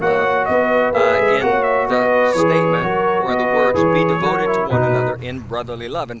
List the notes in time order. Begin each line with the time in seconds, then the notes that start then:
0.00 A#3 F#4 C#5 F#5
0.45 B3 B4 D#5
0.92 A#3 G#4 E5
1.18 G#3
1.40 A#3 F#4 C#5 F#5
1.63 E5
1.87 B3 B4 D#5
2.32 E3 G#4 C#5
2.81 F#3 F#4 A#4
3.26 B3 B4 D#5
3.73 E3 G#4 C#5
4.19 F#3 F#4 A#4
4.46 E4
4.70 B2 D#4 F#4 B4